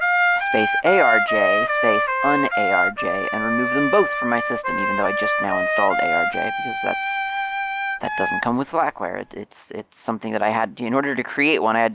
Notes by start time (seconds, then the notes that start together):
0.00 F5
0.40 G5
0.85 F5
1.27 D#5
1.67 D5
2.07 C5
2.50 F5
2.96 D5
4.64 C5
5.04 D5
5.47 D#5
5.89 F5
6.32 G5
8.02 G#5